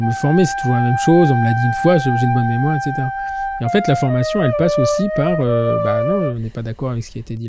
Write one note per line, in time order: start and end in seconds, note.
0.00 3.62 G5
3.62 4.08 F5
4.08 4.52 D#5
4.52 4.98 D5
4.98 5.43 D#5
5.44 6.35 D5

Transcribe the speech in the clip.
me former, c'est toujours la même chose, on me l'a dit une fois, j'ai une bonne mémoire, etc. Et en fait, la formation, elle passe aussi par, bah non, on n'est pas d'accord avec ce qui a été dit